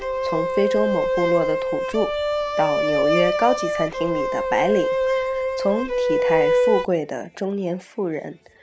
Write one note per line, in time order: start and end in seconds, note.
0.00 1.93 C5
1.93 3.90 D5
3.92 5.88 C5
5.88 6.85 B4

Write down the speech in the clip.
从非洲某部落的土著。到纽约高级餐厅里的白领，从体态富贵的中年妇人，